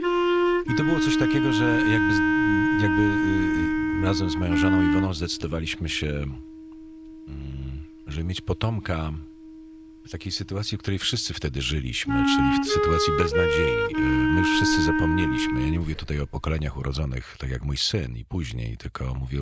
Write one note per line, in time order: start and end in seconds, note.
0.00 0.63 F4
0.65 4.44 D#4
4.46 5.07 D4
5.07 12.02 D#4
12.05 12.66 C#4
12.66 13.29 G#4
13.31 13.90 A#4
13.90 15.80 D#4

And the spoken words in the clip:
I to było coś takiego, że jakby, jakby y, razem z moją żoną Iwoną zdecydowaliśmy się, mm, żeby mieć potomka w takiej sytuacji, w której wszyscy wtedy żyliśmy, czyli w sytuacji beznadziei. E, My już wszyscy zapomnieliśmy. Ja nie mówię tutaj o pokoleniach urodzonych, tak jak mój syn i później, tylko mówię